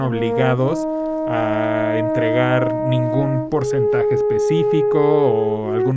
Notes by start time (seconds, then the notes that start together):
0.00 A#3
0.56 D#4
3.54 G#4
5.63 F#4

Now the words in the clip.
obligados a entregar ningún porcentaje específico o algún